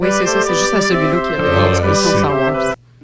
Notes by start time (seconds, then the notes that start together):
0.00 G3 G4 B4 D5
0.24 A3 C5
0.45 B3 D5
0.71 G3
0.89 C4 E5
1.15 C5
1.36 F3 A4 D5
1.81 G3 G4 B4
2.28 C3 C5 E5
2.53 B4